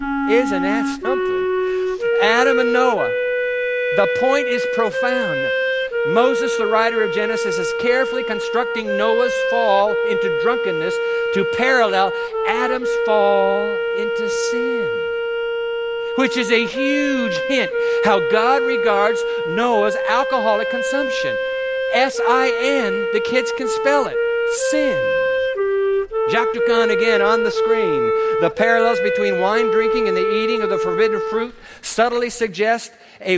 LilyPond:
\new Staff \with { instrumentName = "clarinet" } { \time 4/4 \tempo 4 = 61 cis'4 fis'4 ais'4 b'4~ | b'4 c''4 ais'2~ | ais'4 c''4 ais'2~ | ais'8 a'8 ais'2.~ |
ais'4 c''4 ais'2 | c''2~ c''8 ais'4. | a'8 ais'8 c''4 g'8 a'8 ais'4 | a'4 b'4 a'2 | }